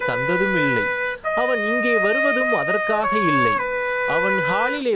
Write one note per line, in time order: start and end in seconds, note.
0.00 1.19 B4
1.24 3.02 D#5
3.02 3.58 C#5
3.58 4.78 B4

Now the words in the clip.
தந்ததுமில்லை. அவன் இங்கே வருவதும் அதற்காக இல்லை. அவன் ஹாலிலே